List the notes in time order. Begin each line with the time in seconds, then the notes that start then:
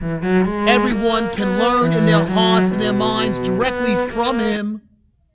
0.01 E3
0.22 F#3
0.45 G#3
0.92 A#3
1.38 B3
1.81 E3
2.27 F#3
2.70 B2
3.63 B3
4.10 A#3